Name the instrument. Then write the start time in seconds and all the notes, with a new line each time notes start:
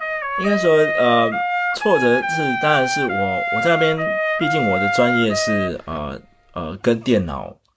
trumpet
0.00 D#5
0.21 C#5
0.43 D#5
1.32 F5
1.79 G#5
2.22 G5
3.08 F5
3.97 D#5
4.40 F5
5.29 D#5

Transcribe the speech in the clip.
应该说，呃，挫折是当然是我我在那边，毕竟我的专业是呃。呃，跟电脑